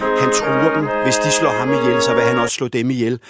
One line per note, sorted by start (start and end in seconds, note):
0.00 1.66 G#3
0.00 0.41 C4
0.00 0.81 D#4
0.00 0.41 G#4
0.41 0.84 C#4
0.41 0.83 A#4
0.81 1.65 D#4
0.81 2.06 G#4
0.81 1.68 C5
1.65 2.49 A#3
1.65 2.48 C#4
1.65 2.49 C#5
2.09 2.49 A#4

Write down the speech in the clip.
Han truer dem. Hvis de slår ham ihjel, så vil han også slå dem ihjel.